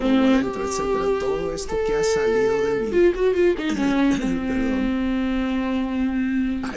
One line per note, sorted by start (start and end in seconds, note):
0.00 0.41 C4
0.41 1.67 G4
1.68 2.92 A4
2.92 3.13 F4
3.14 3.34 F#4
3.34 3.55 F4
3.57 3.76 D#4
3.76 4.18 C#4
4.19 6.71 C4